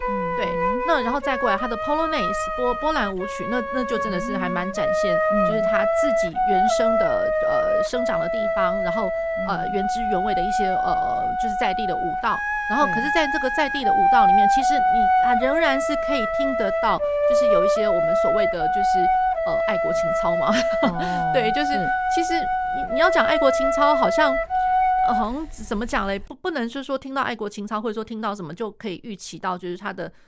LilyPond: \new Staff \with { instrumentName = "flute" } { \time 4/4 \tempo 4 = 76 b'4. cis''8 dis''2 | cis''2 dis''4 e''4 | fis''8 e''8 dis''4 e''2 | fis''2.~ fis''8 gis''8~ |
gis''4. g''4 fis''4 e''8~ | e''4. d''4 e''4 fis''8~ | fis''8 e''2 fis''4.~ | fis''4 e''2 fis''4 | }